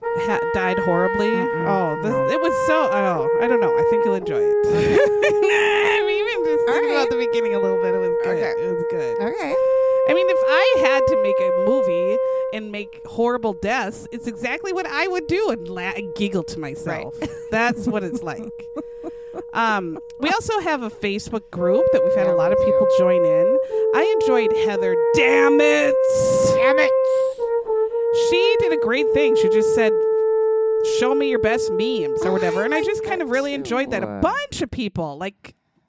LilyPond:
\new Staff \with { instrumentName = "horn" } { \time 4/4 \tempo 4 = 57 ais'2 c''4 ais'4 | gis'2 ais'2~ | ais'4 c''2. | ais'1~ |
ais'1~ | ais'8 c''2 a'4 ais'8~ | ais'8 c''4. ais'16 a'16 ais'4 a'8~ | a'1 | }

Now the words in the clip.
ha- died horribly. Mm-mm, oh, this no. it was so. Oh, I don't know. I think you'll enjoy it. I'm even just thinking right. about the beginning a little bit. It was good. Okay. It was good. Okay. I mean, if I had to make a movie and make horrible deaths, it's exactly what I would do and la- giggle to myself. That's what it's like. Um, we also have a Facebook group that we've had Yeah, a lot of people do. join in. I enjoyed Heather. Damn it! Damn it. She did a great thing. She just said, "Show me your best memes" or whatever, I and I just kind of really enjoyed that. A bunch of people, like